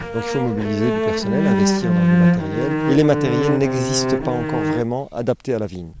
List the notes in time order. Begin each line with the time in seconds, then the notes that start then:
0.00 A#3
0.63 A3
1.21 G3
1.81 F3
2.39 D#3
3.01 D3
3.61 C3
4.21 D#3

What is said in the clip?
Donc il faut mobiliser du personnel, investir dans du matériel. Et les matériels n'existent pas encore vraiment adaptés à la vigne.